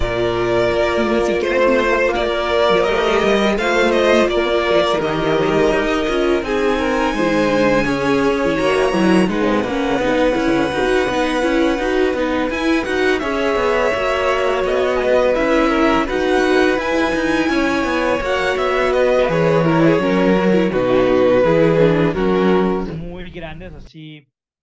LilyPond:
<<
  \new Staff \with { instrumentName = "violin" } { \time 4/4 \tempo 4 = 84 d''2 c''4 d''4 | dis''4 f''8 dis''8 d''4 dis''4~ | dis''4 gis''2. | ais''4 fis''2.~ |
fis''4. gis''8 fis''8 e''4.~ | e''8 dis''4 e''4 fis''4 gis''8~ | gis''4. fis''8 e''8 dis''8 cis''4~ | cis''4 b'2 ais'4 | }
  \new Staff \with { instrumentName = "violin" } { \time 4/4 ais'2 c''4 ais'4~ | ais'4 c''4 ais'2~ | ais'4 gis'8 ais'8 c''4 cis''4~ | cis''4 b'2.~ |
b'2~ b'8 cis''4.~ | cis''4 b'4 ais'8 b'4.~ | b'8 cis''2 b'4 ais'16 gis'16 | ais'4 fis'4 gis'4 fis'4 | }
  \new Staff \with { instrumentName = "viola" } { \time 4/4 f'1 | g'4 f'2 g'4~ | g'8 f'8 dis'2 gis'4 | fis'8 e'8 dis'8 cis'8 dis'8 e'8 fis'8 dis'8 |
e'8 fis'8 dis'8 e'8 fis'8 gis'4 fis'8~ | fis'4. e'4 fis'4 e'8~ | e'4. fis'4. gis'8 e'8 | cis'8 fis'16 e'16 dis'4 e'8 d'8 cis'4 | }
  \new Staff \with { instrumentName = "cello" } { \time 4/4 ais,4 ais4 a4 ais4 | a8 g8 a4 ais4 dis4 | dis'8 cis'8 c'4 gis4 cis'4 | ais8 fis8 gis8 ais8 b8 cis'8 dis'8 b8 |
cis'8 dis'8 b8 e'8 dis'8 cis'8 b8 ais8~ | ais8 b4 cis'4 dis'4 e'8 | dis'8 cis'8 b8 ais8 b4 e4 | fis4 b,4 e4 fis4 | }
>>